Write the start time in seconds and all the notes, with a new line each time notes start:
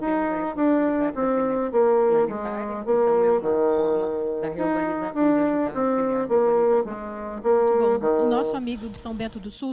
0.00 D#4
0.56 D4
1.15 C4
1.71 A#3
2.28 G#3
2.85 A#3
3.41 D#3
4.57 D#4
5.14 D4
5.74 C4
6.28 A#3
6.84 G#3
7.43 A#3
8.00 D#3